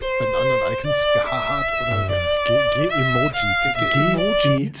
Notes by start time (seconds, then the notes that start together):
0.01 C5
0.84 D5
1.26 E5
2.09 D5
2.89 E5
3.33 F5
3.74 E5
4.17 D5